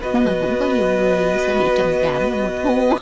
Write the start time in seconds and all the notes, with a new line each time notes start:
0.00 B3 F#4 B4 D#5